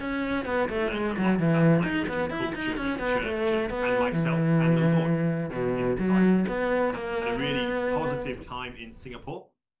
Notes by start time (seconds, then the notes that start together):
0.00 C#4
0.45 B3
0.69 A3
0.92 G#3
1.17 F#3
1.39 E3
1.83 D#4
2.08 B3
2.30 E4
2.54 D#4
2.77 C#4
2.99 B3
3.23 A3
3.70 B3
4.12 E3
5.50 B2
5.99 F#3
6.48 B3
6.94 A#3
7.40 B3